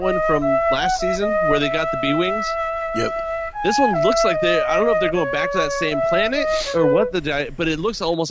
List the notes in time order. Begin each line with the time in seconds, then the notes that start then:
0.00 D#5
0.40 E5
0.78 F#5
0.98 E5
1.19 D#5
1.60 E5
3.53 G#5
3.93 E5
4.32 D#5
5.13 C#5
5.90 E5
6.33 D#5
6.64 C#5
6.74 B4